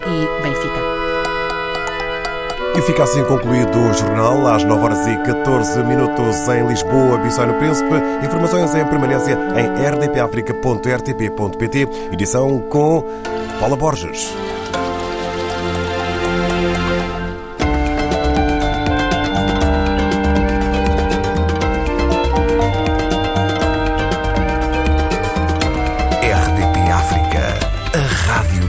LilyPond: <<
  \new Staff \with { instrumentName = "flute" } { \time 4/4 \tempo 4 = 70 e''2. d''4 | e''4 fis''2. | e''2 fis''2 | e''1~ |
e''1~ | e''8 fis''2 g''4.~ | g''4. a''8 ais''8 g''4.~ | g''2 fis''4 g''4 | }
  \new Staff \with { instrumentName = "oboe" } { \time 4/4 b'1 | a'1~ | a'1~ | a'1~ |
a'1~ | a'2 c''8 ais'4.~ | ais'1~ | ais'1 | }
  \new Staff \with { instrumentName = "clarinet" } { \time 4/4 gis'2. fis'4 | e'4 d'2. | cis'2 d'2 | cis'1~ |
cis'1~ | cis'8 d'2.~ d'8~ | d'4 dis'8 f'8 d'8 dis'4.~ | dis'1 | }
  \new Staff \with { instrumentName = "bassoon" } { \time 4/4 e2. b4 | cis'4 d'4 d2 | a4 cis'8 a8 d8 e8 fis8 d8 | a1~ |
a1~ | a8 d2 g4.~ | g4. d'8 ais8 dis'4.~ | dis'1 | }
>>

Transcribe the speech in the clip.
e Benfica. E fica assim concluído o jornal às 9 horas e 14 minutos em Lisboa, Bissau no Príncipe. Informações em permanência em rdpafrica.rtp.pt. Edição com Paula Borges. RDP África, a rádio